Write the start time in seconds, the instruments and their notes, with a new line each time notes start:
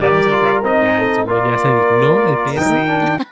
0.00 tuba G3, trombone G4, horn A#4, trumpet D5
0.31 trombone F4
0.63 tuba C4, trombone D#4, trumpet D#5
0.97 horn A4
1.26 tuba A#3, trombone F4, horn A#4, trumpet D5
2.56 tuba D#3, trombone D#4, trumpet G5
2.87 trombone D4